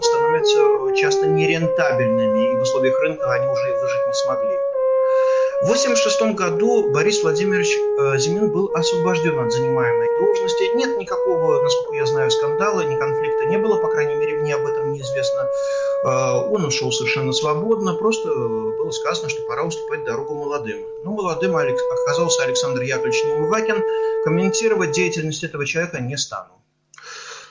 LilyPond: \new Staff \with { instrumentName = "horn" } { \time 4/4 \tempo 4 = 76 ais'8 gis'8 g'4 c''2 | cis''2 c''4 cis''4 | gis'2. ais'4~ | ais'2 b'4 a'4~ |
a'2. cis''4~ | cis''4 a'2.~ | a'2. b'4~ | b'4 a'2. | }